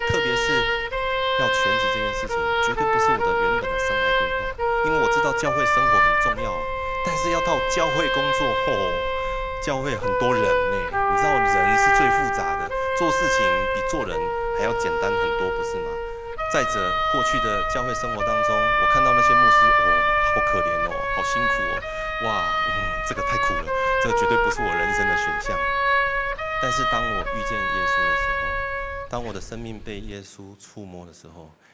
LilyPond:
\new Staff \with { instrumentName = "oboe" } { \time 4/4 \tempo 4 = 66 ais'4 c''4. ais'8 a'8 ais'8 | c''4 ais'4 d''4 c''4~ | c''2. b'4 | g'2 c''4. ais'8~ |
ais'2 dis''2 | d''2. cis''4 | dis''4. cis''8 c''8 ais'8 gis'4 | cis''4 dis''4 cis''2 | }